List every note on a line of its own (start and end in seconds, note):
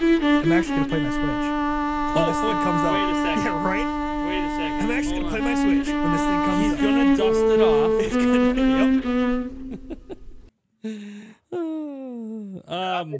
0.00 0.20 E4
0.20 0.43 D4
0.43 0.66 E4
0.66 0.89 C#4
0.89 5.37 D4
5.37 5.82 C#4
5.86 6.76 D4
6.78 7.18 C#4
7.18 8.08 A3
8.11 8.55 B3
8.55 9.00 C4
9.04 9.49 B3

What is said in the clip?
I'm actually going to play my Switch when this thing wait- comes out. Wait a second. Yeah, right. Wait a second. I'm actually Hold going to play my Switch when this thing comes out. He's out. gonna dust it off. It's gonna. Yep. Um,